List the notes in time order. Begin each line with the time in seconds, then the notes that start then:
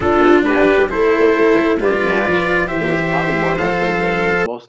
0.00 D4 F4 A4
0.44 G4 B4
0.89 A3 E4 A4 C5
1.79 G3 F4 B4 D5
2.26 F3
2.67 E3 G4 C5 E5
3.58 F3 A4 F5